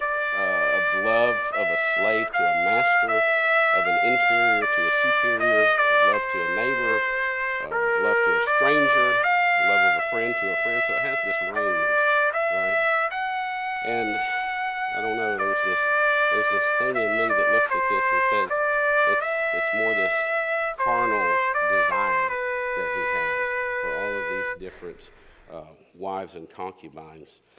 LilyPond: \new Staff \with { instrumentName = "trumpet" } { \time 4/4 \tempo 4 = 78 d''2 e''4 f''4 | e''4 f''4 d''4 dis''8 d''8 | c''2 ais'4 d''4 | f''4 e''2 d''4 |
e''4 fis''2. | d''2 e''8 d''8 c''4 | d''4 e''2 c''4 | d''8 c''8 b'2. | }